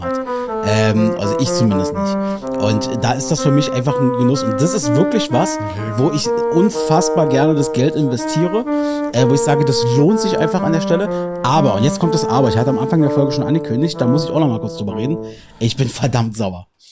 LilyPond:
\new Staff \with { instrumentName = "bassoon" } { \time 4/4 \tempo 4 = 125 c'8 b8 a4 f8 e8 f8 d8 | g4 c2 c'4 | b4 c'4 d'4 dis'4 | gis4 ais4 dis2~ |
dis4 dis'4 d'4 ais4~ | ais4 a4 g4 f4 | g4 a2 d4~ | d4 e2 a,4 | }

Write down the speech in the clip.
hat. Ähm, also ich zumindest nicht. Und da ist das für mich einfach ein Genuss. Und das ist wirklich was, okay. wo ich unfassbar gerne das Geld investiere, äh, wo ich sage, das lohnt sich einfach an der Stelle. Aber, und jetzt kommt das Aber, ich hatte am Anfang der Folge schon angekündigt, da muss ich auch noch mal kurz drüber reden. Ich bin verdammt sauer.